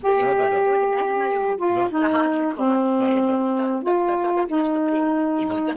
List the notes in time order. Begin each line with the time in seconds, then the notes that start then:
0.02 G4
1.57 F4
1.90 D#4
2.56 C4
3.83 F4
4.47 D#4